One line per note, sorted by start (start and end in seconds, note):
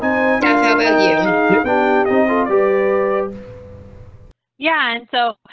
0.00 0.39 C4
0.00 0.41 D#4
0.00 0.41 C5
0.00 0.42 G#5
0.39 0.80 D4
0.39 0.82 F4
0.39 1.24 A#4
0.39 0.83 F5
0.80 1.63 D#4
0.80 1.65 D#4
0.80 1.24 G5
1.24 1.65 G#4
1.24 1.65 F5
1.63 2.04 B3
1.63 2.07 D4
1.63 2.27 G4
1.63 2.05 G5
2.05 2.48 C4
2.05 2.28 D#4
2.05 2.45 D#5
2.27 2.49 F4
2.27 2.48 A4
2.45 3.30 G3
2.45 3.31 G4
2.45 3.31 B4
2.45 3.27 D5